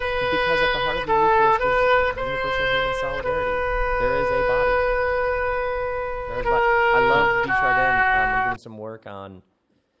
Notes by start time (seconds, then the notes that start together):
0.00 B4
1.07 A4
1.59 B4
2.16 C5
3.23 B4
6.44 A#4
7.47 F#4